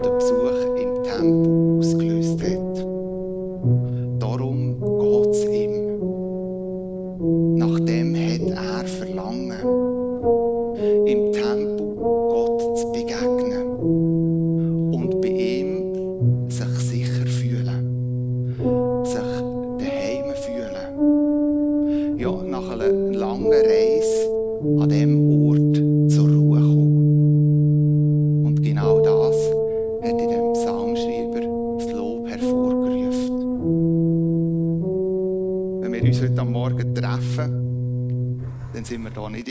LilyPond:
\new Staff \with { instrumentName = "tuba" } { \time 4/4 \tempo 4 = 50 b4 e4 fis4 b,4 | gis4 fis4 e4 fis4 | b8 ais8 gis4 ais4 b8 e8~ | e8 fis4 b,2 b8~ |
b8 cis'4 d'4 fis8 g8 a8~ | a8 d2.~ d8 | a4 ais2 b4 | e4 fis4 b,2 | }